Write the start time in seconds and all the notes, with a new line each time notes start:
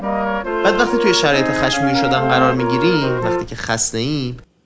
0.00 G3 A#3 A#4 D#5
0.24 C#5
0.43 A3 F4 C5
0.84 A#3 A#4 C#5
1.30 C4 D#4 G#4 D#5
1.70 C#4 F5
1.93 A#4
2.14 A3 C4 C5
2.54 A#3 F4 A#4 C#5
2.99 D#3 F#4 C5
3.21 F3 F4 A4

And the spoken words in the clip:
بعد وقتی توی شرایط خشمگین شدن قرار می‌گیریم وقتی که خسته ایم